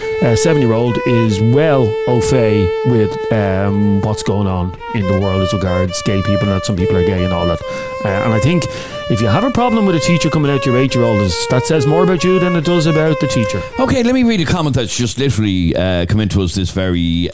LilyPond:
\new Staff \with { instrumentName = "violin" } { \time 4/4 \tempo 4 = 138 a'2 b'4 a'4~ | a'1~ | a'2. ais'8 c''8 | d''4 c''8 d''2 a'8~ |
a'8 d''4 c''2~ c''8~ | c''8 d''4. c''2 | cis''4 c''4 ais'4 gis'4 | cis''4 c''8 cis''8 c''4. ais'8 | }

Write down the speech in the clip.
uh, seven-year-old is well au fait with um, what's going on in the world as regards gay people and that some people are gay and all that. Uh, and I think if you have a problem with a teacher coming out your eight-year-old, is- that says more about you than it does about the teacher. Okay, let me read a comment that's just literally uh, come into us this very